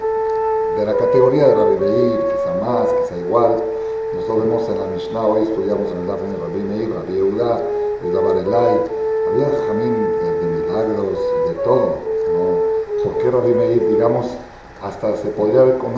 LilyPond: \new Staff \with { instrumentName = "horn" } { \time 4/4 \tempo 4 = 135 a'2 b'4 a'4 | cis''2 b'4 a'4~ | a'1~ | a'1~ |
a'4 gis'4 a'4 b'4 | a'1~ | a'4 b'4 cis''4 a'4~ | a'4 gis'8 a'8 b'4 a'4 | }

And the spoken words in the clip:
de la categoría de Rabbi Meir, quizá más, quizá igual, nosotros vemos en la Mishnah, hoy estudiamos en el Dafne Rabbi Meir, Rabbi Yehuda, Yehuda Barelay, había jamín de, milagros, de todo, ¿no? ¿Por qué Rabbi Meir, digamos, hasta se podría ver,